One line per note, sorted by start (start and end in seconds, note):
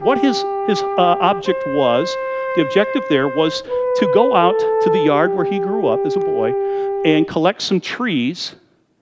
0.00 1.44 G4
1.44 3.64 C5
3.67 4.39 B4
4.39 5.10 A4
5.10 7.29 G4